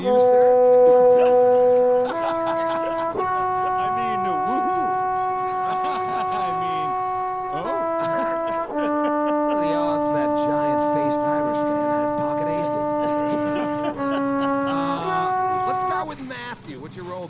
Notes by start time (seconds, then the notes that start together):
0.00 B3
2.10 E4
3.17 F#4
7.64 E4
8.70 D4
13.96 C#4
15.01 F#4